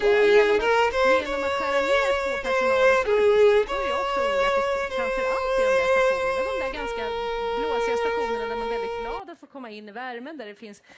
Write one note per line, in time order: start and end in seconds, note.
0.00 0.60 G#4
0.60 0.90 A#4
0.91 1.22 C5
1.25 2.43 C#5
2.43 3.04 C5
3.05 3.66 G#4
3.67 4.90 C#5
4.90 6.73 C5
6.76 9.20 A#4